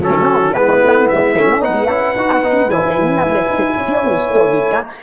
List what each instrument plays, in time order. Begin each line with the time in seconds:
0.00 tuba F#3, trombone C#4, horn F#4, trumpet A4
0.53 tuba G#3, trombone B3, horn E4, trumpet B4
0.82 tuba A3
1.08 tuba G#3, trumpet E5
1.35 tuba A3, trombone C#4
1.60 tuba B3, trombone D#4, horn B4, trumpet F#5
1.87 tuba C#4, trombone E4
2.15 tuba D#4, trombone F#4
2.42 tuba B3, trombone D#4
2.68 tuba E3, trombone E4, trumpet G#5
2.82 tuba E4
2.95 tuba E3
3.22 tuba E4
3.49 tuba D#4
3.76 tuba C#4, horn C#5
4.04 tuba B3
4.29 tuba A3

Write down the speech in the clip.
Zenobia. Por tanto, Zenobia ha sido en una recepción histórica,